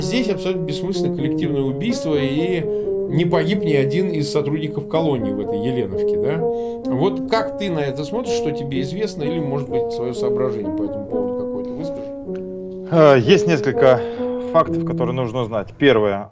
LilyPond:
\new Staff \with { instrumentName = "tuba" } { \time 4/4 \tempo 4 = 127 fis2 f8 dis8 cis4 | cis'8 c'8 ais8 gis8 g8 f8 g8 gis8~ | gis2~ gis8 cis'8 c'8 ais8~ | ais8 gis4 ais4 c'4 cis'8~ |
cis'4. ais4 fis4 b8~ | b8 ais4 gis4 dis'8 cis'8 b8~ | b4 cis'4 fis2 | gis4 ais4 b4 e4 | }